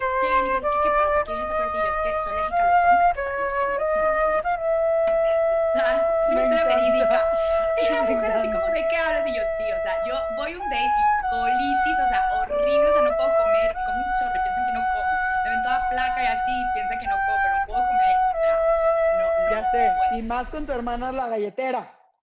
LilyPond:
\new Staff \with { instrumentName = "flute" } { \time 4/4 \tempo 4 = 95 c''4 d''4 dis''2 | f''4 cis''4 dis''4 f''16 e''8.~ | e''1~ | e''1~ |
e''8. gis''4 fis''2 d''16~ | d''8. e''4 fis''2~ fis''16~ | fis''2. g''4 | fis''4 e''2 fis''4 | }